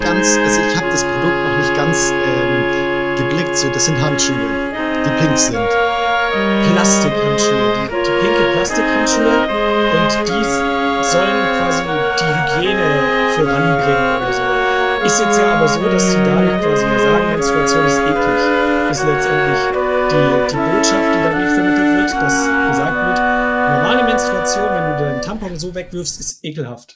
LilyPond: <<
  \new Staff \with { instrumentName = "clarinet" } { \time 4/4 \tempo 4 = 76 c''4 cis''2.~ | cis''2 dis''4 f''4 | dis''2 cis''4 dis''4~ | dis''4 f''2 fis''4 |
gis''4 f''4 fis''4 f''4 | dis''2 f''2 | fis''4 d''4 e''4 fis''4~ | fis''4 d''2. | }
  \new Staff \with { instrumentName = "oboe" } { \time 4/4 gis'1~ | gis'2. cis''4~ | cis''4 c''4 ais'4 gis'8 ais'8 | c''4 cis''2. |
dis''4 cis''2.~ | cis''4 c''4 cis''4 b'4 | cis''4 b'4 a'2 | fis'1 | }
  \new Staff \with { instrumentName = "clarinet" } { \time 4/4 dis'4 f'2.~ | f'2 dis'4 ais'4~ | ais'4 gis'4 f'4 dis'4 | gis'2. ais'4 |
gis'2 fis'4 gis'4 | ais'4 gis'2. | fis'2 e'4 d'4 | cis'4 b2. | }
  \new Staff \with { instrumentName = "cello" } { \time 4/4 gis4 cis2.~ | cis4 cis'4 c'4 ais4 | g4 gis4 ais4 c'4 | gis4 cis'4 c'4 ais4 |
c'4 cis'8 c'8 ais4 gis4 | fis4 gis4 cis'4 d'4 | ais4 b4 cis'4 d'4 | ais4 b2. | }
>>